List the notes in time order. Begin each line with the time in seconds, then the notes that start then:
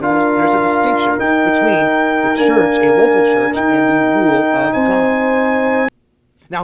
0.00 D4 F4 A#4 F5
1.18 D#4 G5
2.36 A#3 D4 G#5
3.52 D#4 G5
4.72 C4 C5 G#5